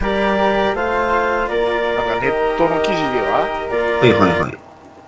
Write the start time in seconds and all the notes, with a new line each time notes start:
0.00 G3 G4 A#4 D5
0.73 A3 F4 C5 F5
1.48 A#3 A#4 D5
2.22 D#3 G4 D#5
3.69 A#3 F4 D5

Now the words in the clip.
なんかネットの記事では、はいはいはい。